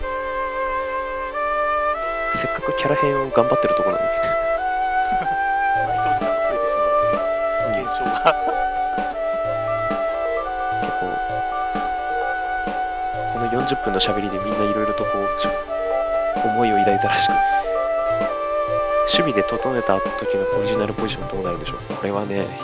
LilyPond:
\new Staff \with { instrumentName = "flute" } { \time 4/4 \tempo 4 = 92 c''2 d''4 e''4 | c''4 d''4 e''4 fis''4 | g''4 fis''8 e''8 d''4 e''4 | fis''2 e''2 |
fis''1~ | fis''2 d''2 | e''4 fis''4 g''4 e''4 | d''2 cis''4 b'4 | }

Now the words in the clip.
せっかくキャラ編を頑張ってるところなのに。オナイケおじさんが増えてしまうという現象が。結構 この40分の喋りでみんないろいろとこうし 思いを抱いたらしく守備で整えた時のオリジナルポジションどうなるんでしょう。これはね